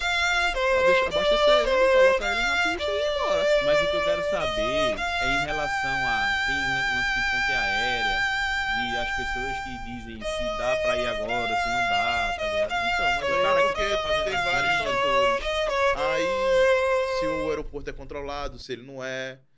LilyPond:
\new Staff \with { instrumentName = "violin" } { \time 4/4 \tempo 4 = 109 f''4 c''4 d''4 c''4 | f''4 d''2. | dis''4 f''4 g''2~ | g''1~ |
g''2~ g''8 dis''4.~ | dis''8 f''2 dis''8 f''4 | cis''4 dis''4 f''4 cis''4 | dis''8 cis''8 c''2. | }